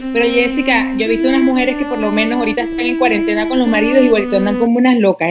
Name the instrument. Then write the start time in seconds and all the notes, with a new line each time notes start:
viola
0.00 C4
1.05 E4
1.53 D4
2.58 E4
3.64 D4
4.15 B3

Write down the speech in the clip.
Pero Jessica, yo he visto unas mujeres que por lo menos ahorita están en cuarentena con los maridos, igualito andan como unas locas.